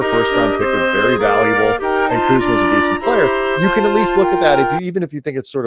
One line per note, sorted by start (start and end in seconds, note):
0.00 0.30 D#4
0.00 0.89 G4
0.00 0.58 A#4
0.00 1.19 D#5
0.30 0.59 D4
0.59 1.18 C4
0.59 1.19 C5
0.92 1.50 G#4
1.18 1.78 A#3
1.18 1.79 D5
1.18 1.79 F5
1.50 1.79 A#4
1.79 2.40 D#4
1.79 2.08 G4
1.79 2.09 A#4
1.79 2.08 G5
2.08 3.01 F4
2.08 2.39 C5
2.08 2.38 A5
2.38 3.00 D4
2.38 2.99 D5
2.38 3.58 A#5
3.00 3.60 E4
3.00 3.61 G4
3.00 4.19 C5
3.61 4.79 F4
3.61 4.21 A5
4.19 4.79 A#4
4.19 4.79 G5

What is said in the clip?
A first round pick is very valuable, and Kuzma is a decent player. You can at least look at that if you even if you think it's sort